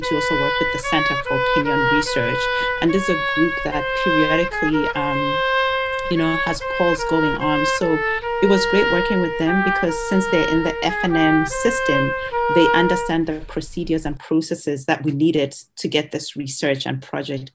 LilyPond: \new Staff \with { instrumentName = "oboe" } { \time 4/4 \tempo 4 = 146 b'2 cis''4 b'4 | ais'4 b'2 cis''4~ | cis''4 c''2 gis'8 ais'8 | c''2. cis''4 |
c''4 ais'4 c''4 a'4 | ais'2. g'4 | ais'2~ ais'8 gis'8 g'4 | c''2 ais'2 | }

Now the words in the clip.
to also work with the Center for Opinion Research. And this is a group that periodically um, you know, has polls going on. So it was great working with them because since they're in the F&M system, they understand the procedures and processes that we needed to get this research and project